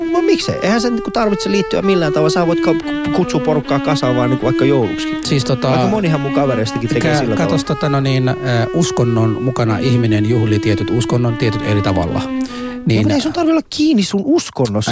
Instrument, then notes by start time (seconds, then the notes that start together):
viola
0.01 E4
0.41 G4
1.22 A4
1.82 G4
2.01 F#4
2.42 E4
2.82 D4
3.21 B3
3.64 C#4
4.00 D4
4.41 E4
4.82 D#4
5.22 B3
6.03 C#4
6.43 B3
6.63 C#4
6.84 D#4
7.24 C#4
7.64 G#4
8.05 F#4
9.66 B3
10.05 E4
11.28 D4
12.06 C4
12.48 B3